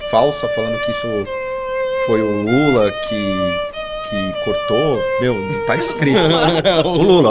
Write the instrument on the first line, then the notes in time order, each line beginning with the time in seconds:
violin
0.00 D5
1.24 C5
2.46 F5
2.80 D#5
3.08 D5
3.73 D#5
4.35 D5
4.94 C5
5.27 A#4